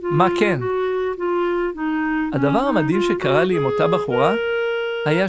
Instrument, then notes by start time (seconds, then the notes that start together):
clarinet
0.00 F4
0.57 F#4
1.17 F4
1.73 D#4
2.31 C#4
2.62 D#4
2.90 F4
3.18 F#4
3.49 G#4
4.08 A#4